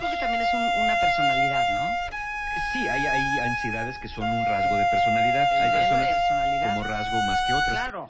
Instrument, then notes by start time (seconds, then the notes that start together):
violin
0.00 F5
2.11 G#5
4.20 F5
6.81 F#5